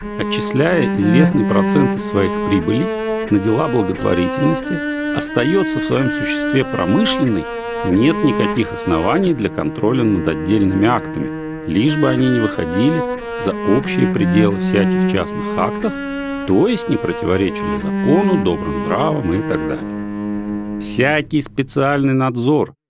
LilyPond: \new Staff \with { instrumentName = "cello" } { \time 4/4 \tempo 4 = 91 gis4 g8 f8 g4 gis4 | a4 ais4 c'4 d'4 | dis'4 d'4 c'4 ais4 | gis4 ais4 dis2~ |
dis2 dis'8 d'8 b4 | ais8 gis8 fis8 f8 fis4 gis4 | cis'4 ais4. gis8 g4 | gis4 dis4 gis,2 | }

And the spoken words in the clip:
отчисляя известный процент из своих прибылей на дела благотворительности, остается в своем существе промышленной, нет никаких оснований для контроля над отдельными актами, лишь бы они не выходили за общие пределы всяких частных актов, то есть не противоречили закону, добрым нравам и так далее. Всякий специальный надзор,